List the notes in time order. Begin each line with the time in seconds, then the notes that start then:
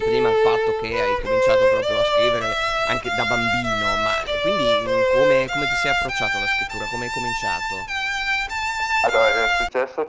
0.00 A4
0.91 B4
1.25 C5
1.82 D5
2.41 E5
3.04 F5
3.63 E5
4.26 D5
4.85 C5
5.47 F5
6.08 G5
6.69 A5
7.87 G5
8.49 A5
9.08 F5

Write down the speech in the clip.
prima al fatto che hai cominciato proprio a scrivere anche da bambino, ma quindi mm, come, come ti sei approcciato alla scrittura? Come hai cominciato? Allora, è successo